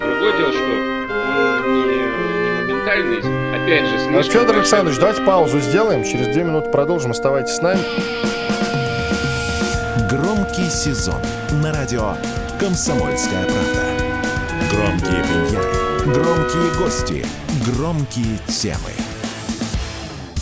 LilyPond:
<<
  \new Staff \with { instrumentName = "oboe" } { \time 4/4 \tempo 4 = 112 dis''2 f''4 dis''8 d''8~ | d''2 c''2 | d''4 dis''4 f''4 g''4 | f''1~ |
f''1~ | f''1 | fis''2. gis''4 | fis''4 e''4 dis''2 | }
  \new Staff \with { instrumentName = "trumpet" } { \time 4/4 ais'4 c''2.~ | c''4 b'4 g'2~ | g'2 ais'2~ | ais'1~ |
ais'1~ | ais'1 | b'1 | ais'8 b'8 cis''4 b'2 | }
  \new Staff \with { instrumentName = "viola" } { \time 4/4 g'2 gis'4 g'4 | gis'4 g'8 f'8 dis'2 | d'4 c'4 d'4 dis'4 | d'1~ |
d'1~ | d'1 | dis'2. e'8 dis'8 | cis'4 fis'2. | }
  \new Staff \with { instrumentName = "tuba" } { \time 4/4 dis'8 d'16 dis'16 c'4 gis8 ais8 c'4 | f4 g4 c4 c'4 | b4 c'4 ais8 gis8 g8 gis8 | ais1~ |
ais1~ | ais1 | b2. e4 | fis8 gis8 ais4 b2 | }
>>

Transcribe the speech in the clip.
Другое дело, что он не, не моментальный. Опять же, слишком Федор большая- Александрович, давайте паузу сделаем. Через две минуты продолжим. Оставайтесь с нами. Громкий сезон на радио «Комсомольская правда». Громкие премьеры, громкие гости, громкие темы.